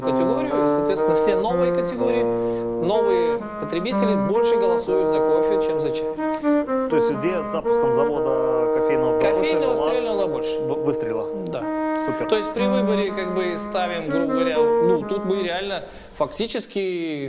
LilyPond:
\new Staff \with { instrumentName = "bassoon" } { \time 4/4 \tempo 4 = 124 c4 d4 dis4 f4 | ais,2 ais4 gis4 | g4 ais4 dis2~ | dis8. dis'8 d'8 c'8 ais8 gis4 ais16~ |
ais8. dis2.~ dis16~ | dis1 | dis'2 g4 gis4~ | gis4 cis'8 c'8 ais4 gis4 | }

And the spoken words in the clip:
категорию, и, соответственно, все новые категории, новые потребители больше голосуют за кофе, чем за чай. То есть идея с запуском завода кофейного в Беларуси Кофейного была... стрельнуло больше. в- Выстрелила. Да. Супер. То есть при выборе как бы ставим, грубо говоря, ну тут мы реально фактически